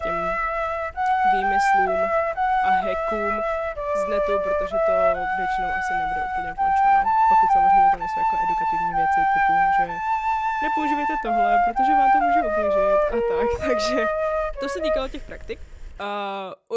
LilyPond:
\new Staff \with { instrumentName = "flute" } { \time 4/4 \tempo 4 = 128 e''2 fis''4 g''4 | e''4 fis''4 e''2 | d''2 e''4 fis''4~ | fis''2 g''4 a''4 |
g''4 a''2 g''4~ | g''4 a''2. | f''4 g''4 f''8 dis''8 d''4 | ais'4 dis''2 cis''8 dis''8 | }